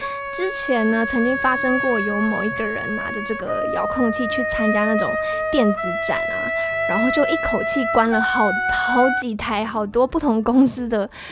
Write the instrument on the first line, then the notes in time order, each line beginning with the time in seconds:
trumpet
0.00 C#5
3.46 D#5
5.76 E5
8.10 F#5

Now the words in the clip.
之前呢，曾经发生过有某一个人拿着这个遥控器去参加那种电子展啊，然后就一口气关了好好几台好多不同公司的